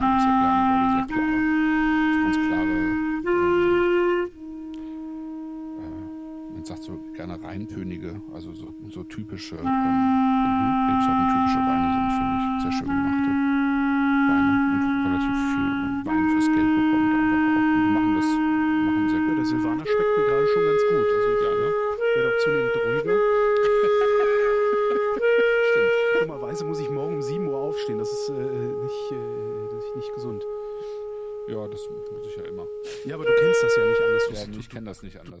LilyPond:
\new Staff \with { instrumentName = "clarinet" } { \time 4/4 \tempo 4 = 56 c'4 dis'2 f'4 | dis'1~ | dis'4 c'2. | cis'2. dis'4~ |
dis'2~ dis'8 gis'4.~ | gis'8 ais'4 gis'2 ais'8~ | ais'8 gis'2.~ gis'8~ | gis'2. ais'4 | }